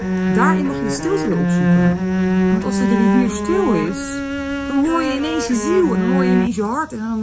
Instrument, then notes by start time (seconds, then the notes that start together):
cello
0.00 F#3
0.67 C#3
0.98 D#3
1.33 F3
1.96 F#3
2.62 G3
3.26 G#3
3.87 C#4
4.87 C4
5.18 A#3
5.52 G#3
5.83 F#3